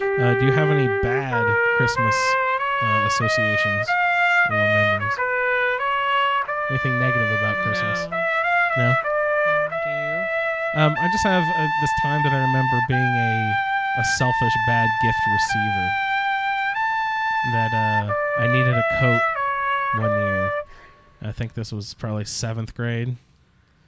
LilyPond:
\new Staff \with { instrumentName = "trumpet" } { \time 4/4 \tempo 4 = 93 g'2 ais'4 c''4 | cis''4 dis''4 f''4 dis''8. cis''16 | b'4 cis''4 d''2~ | d''8 e''8 f''8 e''8 d''4 e''4~ |
e''4 a''2. | g''2 a''2 | g''2 a''2 | d''4 e''4 cis''4 d''4 | }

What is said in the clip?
Uh, do you have any bad Christmas uh, associations or memories? Anything negative about Christmas? No, No. no. Do you? Um, I just have uh, this time that I remember being a a selfish bad gift receiver. That uh, I needed a coat one year. I think this was probably seventh grade,